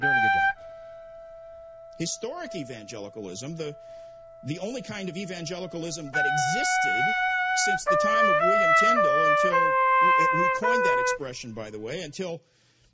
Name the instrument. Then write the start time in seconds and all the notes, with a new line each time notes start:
trumpet
0.00 G5
0.55 E5
6.13 F#5
7.86 D5
8.40 E5
8.95 D5
9.52 C5
10.62 B4